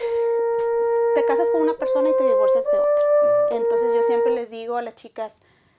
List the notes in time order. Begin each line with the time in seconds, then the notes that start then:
0.00 A#4
1.79 C5
2.64 D5
3.51 A#4